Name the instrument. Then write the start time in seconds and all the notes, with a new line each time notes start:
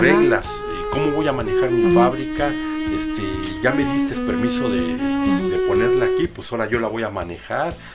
viola
0.00 F4
0.45 G#4
1.46 F#4
1.68 F4
2.10 D#4
3.67 C#4
4.14 B3
4.98 C#4
5.39 F#4